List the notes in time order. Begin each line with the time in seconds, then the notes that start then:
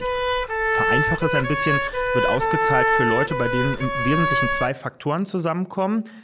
0.00 B4
0.48 A4
1.20 B4
1.43 C#5
1.93 B4
2.39 A4
3.29 B4
3.79 C#5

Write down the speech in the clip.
Ich vereinfache es ein bisschen, wird ausgezahlt für Leute, bei denen im Wesentlichen zwei Faktoren zusammenkommen